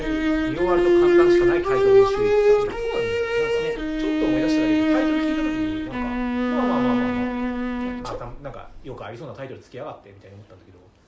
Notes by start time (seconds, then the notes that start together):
0.00 D#4
0.56 F4
1.63 G4
2.14 G#4
2.71 A#4
3.76 D#4
5.91 B3